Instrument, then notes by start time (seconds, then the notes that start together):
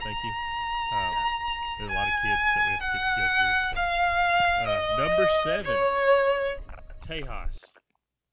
violin
0.00 A#5
1.88 G#5
2.80 F#5
3.75 F5
4.65 D#5
5.64 C#5